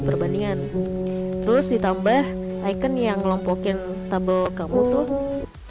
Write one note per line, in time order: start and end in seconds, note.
0.00 0.72 C#3
0.72 4.70 F#3
4.72 5.07 B3
5.07 5.43 C#4